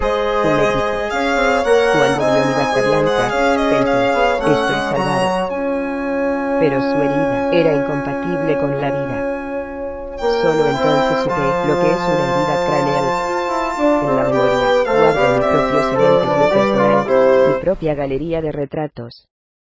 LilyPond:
<<
  \new Staff \with { instrumentName = "violin" } { \time 4/4 \tempo 4 = 109 dis''2 f''4 fis''4 | gis''4. fis''8 f''8 dis''8 f''4 | fis''4 ais''4 gis''2~ | gis''1~ |
gis''2~ gis''8 g''4.~ | g''8 a''2.~ a''8~ | a''2 g''4 f''4 | e''4 d''2 c''4 | }
  \new Staff \with { instrumentName = "horn" } { \time 4/4 c''2 cis''2 | dis''4 c''4 cis''2~ | cis''1~ | cis''1~ |
cis''2.~ cis''8 c''8~ | c''1~ | c''4 d''4. b'8 c''8 d''8~ | d''8 c''4 b'16 a'16 b'4 g'4 | }
  \new Staff \with { instrumentName = "trombone" } { \time 4/4 gis'2. ais'4 | dis'4 gis'2. | cis'4 fis'4 f'2~ | f'1~ |
f'2.~ f'8 e'8~ | e'8 f'2.~ f'8~ | f'2 g'4 a'8 g'8~ | g'4 a'8 d'8 g'8 f'8 e'4 | }
  \new Staff \with { instrumentName = "bassoon" } { \time 4/4 gis2 cis'8 c'8 ais4 | c'4 gis4 cis'4. b8 | a8 gis8 fis4 cis'2~ | cis'1~ |
cis'2~ cis'8 ais4 c'8~ | c'8 f2.~ f8 | f'8 e'8 d'8 c'8 b4 a8 b8 | c'4 f4 g4 c4 | }
>>